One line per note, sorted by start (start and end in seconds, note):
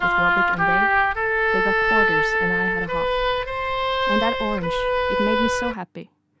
0.00 0.57 F4
0.57 1.15 G4
1.15 2.88 A4
2.88 3.46 B4
3.46 4.61 C5
4.62 5.74 B4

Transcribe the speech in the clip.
with Robert and Dave. They got quarters and I had a half. And that orange, it made me so happy,